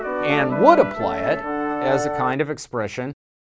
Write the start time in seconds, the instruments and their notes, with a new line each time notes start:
0.00 bassoon B3, horn D4, trumpet F#4, flute D5
0.29 bassoon A3
0.48 bassoon G3, trumpet B4, flute E5
0.94 bassoon A3, horn C#4, trumpet A4
1.42 bassoon D3, horn D4, flute F#5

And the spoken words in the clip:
and would apply it as a kind of expression